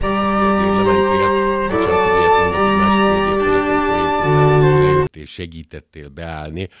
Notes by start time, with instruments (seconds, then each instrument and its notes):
0.00 double bass G3, viola G4, flute D5, violin A#5
0.85 flute C5
1.68 double bass F#3, violin E4, viola A4, flute D5
1.89 violin A5
2.52 double bass G3, viola G4, violin A#5
3.38 double bass D4, violin A5
4.23 double bass D3, viola F#4
4.62 flute C5